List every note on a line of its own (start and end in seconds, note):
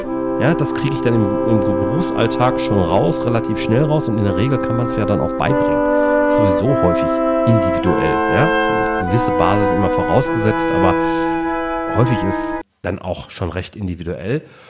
0.00 4.20 C3
0.00 5.43 E4
0.00 7.83 G4
0.00 5.42 C5
4.23 5.43 C4
5.43 6.62 B3
5.43 6.64 D4
5.43 6.61 D5
6.61 7.82 C4
6.61 9.04 E4
6.61 7.81 E5
7.81 9.04 A3
7.81 9.04 C5
7.81 10.21 F#5
9.04 10.24 B3
9.04 10.22 D#4
9.04 12.62 B4
10.22 11.43 E3
10.22 12.62 E4
10.22 12.62 G#5
11.43 12.01 E4
12.01 12.61 D#4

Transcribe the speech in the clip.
Ja, das kriege ich dann im, im Berufsalltag schon raus, relativ schnell raus und in der Regel kann man es ja dann auch beibringen. Ist sowieso häufig individuell, ja. Eine gewisse Basis immer vorausgesetzt, aber häufig ist dann auch schon recht individuell.